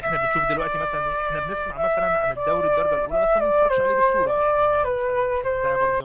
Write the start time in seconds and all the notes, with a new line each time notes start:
0.02 E5
0.58 D5
1.75 E5
2.35 D5
3.10 E5
3.40 D5
3.69 C5
4.26 D5
4.84 B4
5.43 C5